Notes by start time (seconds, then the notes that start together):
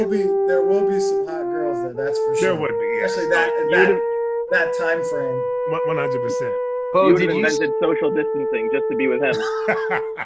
0.00 G4
1.26 F4
1.94 A4
2.56 A#4
4.48 B4
7.05 A4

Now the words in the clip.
will be there will be some hot girls there, that's for sure. There would be, yes, Especially that You'd that that time frame. one hundred percent. Bo, you would did have you invented social distancing just to be with him.